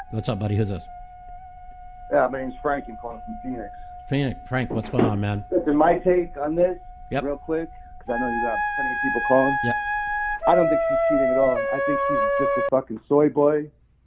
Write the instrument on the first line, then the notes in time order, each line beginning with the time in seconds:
flute
0.00 F#5
8.08 G#5
10.41 E5
11.55 C#5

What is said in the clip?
What's up, buddy? Who's this? Yeah, my name's Frank. I'm calling from Phoenix. Phoenix. Frank, what's going on, man? Listen, my take on this, Yep. real quick, because I know you got plenty of people calling. Yep. I don't think she's cheating at all. I think he's just a fucking soy boy.